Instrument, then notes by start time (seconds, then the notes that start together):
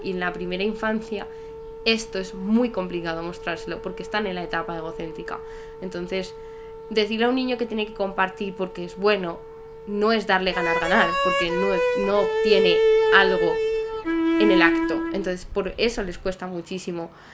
violin
0.00 A4
10.52 B4
10.83 C#5
11.47 B4
12.14 A4
14.04 E4